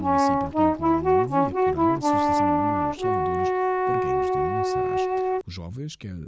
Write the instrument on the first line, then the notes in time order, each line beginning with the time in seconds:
saxophone
0.00 C#4
0.51 D#4
0.78 E4
1.01 F#4
1.26 C#4
1.51 F#4
1.73 E4
1.98 D4
2.97 F#4